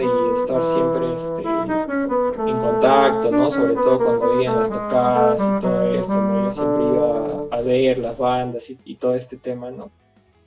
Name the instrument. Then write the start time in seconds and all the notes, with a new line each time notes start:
bassoon
0.00 B3
0.52 E3
1.43 E4
1.67 D#4
1.87 C#4
2.08 B3
2.37 A3
3.29 D4
3.49 C#4
3.75 B3
3.97 A#3
4.19 B3
4.46 A3
4.68 G#3
5.12 A3
5.37 G3
5.62 F#3
6.07 G3
6.55 D3